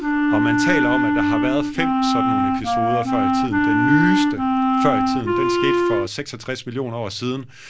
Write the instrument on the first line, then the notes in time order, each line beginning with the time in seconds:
clarinet
0.00 D4
1.74 C4
2.62 A#3
3.04 C4
3.49 D4
4.35 C4
5.23 F4